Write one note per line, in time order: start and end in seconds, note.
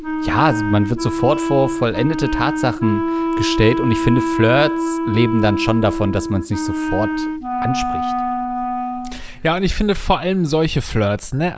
0.00 0.92 D#4
0.94 1.86 E4
1.90 2.77 D#4
2.77 6.47 E4
6.48 7.39 D#4
7.39 9.23 B3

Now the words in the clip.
ja, also man wird sofort vor vollendete Tatsachen gestellt und ich finde, Flirts leben dann schon davon, dass man es nicht sofort anspricht. Ja, und ich finde vor allem solche Flirts, ne?